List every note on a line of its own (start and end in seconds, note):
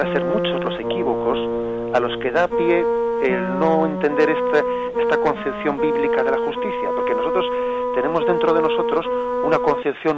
0.00 0.80 F3
0.80 2.44 A#2
2.49 3.27 A#3
3.27 4.07 F#3
4.07 4.89 B3
4.93 5.33 A#3
5.33 5.74 G#3
5.76 6.53 A#3
6.53 8.17 B3
8.18 9.00 A#3
9.02 9.83 B3